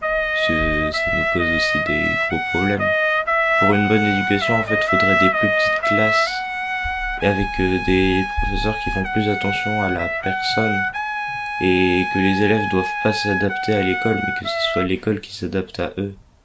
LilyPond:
\new Staff \with { instrumentName = "trumpet" } { \time 4/4 \tempo 4 = 129 dis''2 e''4 dis''4 | e''4 fis''4 dis''4 e''4 | fis''4. e''8 dis''8 e''4 dis''8~ | dis''8 e''4 fis''2 gis''8~ |
gis''2.~ gis''8 fis''8~ | fis''4. e''8 fis''4. gis''8~ | gis''1~ | gis''4 fis''2 e''4 | }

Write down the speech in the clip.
Parce que ça nous cause aussi des gros problèmes. Pour une bonne éducation en fait faudrait des plus petites classes. Et avec euh, des professeurs qui font plus attention à la personne et que les élèves doivent pas s'adapter à l'école mais que ce soit l'école qui s'adapte à eux.